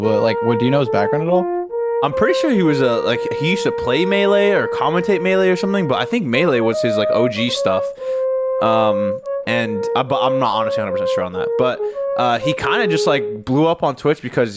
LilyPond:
\new Staff \with { instrumentName = "horn" } { \time 4/4 \tempo 4 = 143 ais'2 a'4 f'4 | ais'4 c''4 ais'2~ | ais'1~ | ais'2. c''8 cis''8 |
dis''4. cis''16 c''16 cis''4 c''4~ | c''2 cis''8 c''8 ais'4 | c''4 cis''4 c''4 ais'4 | gis'8 cis''4 c''8 gis'2 | }